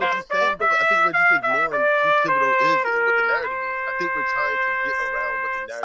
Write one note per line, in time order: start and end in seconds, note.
0.00 0.26 C5
0.30 0.58 D5
0.60 1.12 E5
1.12 1.41 F5
1.42 1.71 E5
1.71 2.28 D5
2.28 2.84 C5
2.84 3.41 A#4
3.43 5.70 C5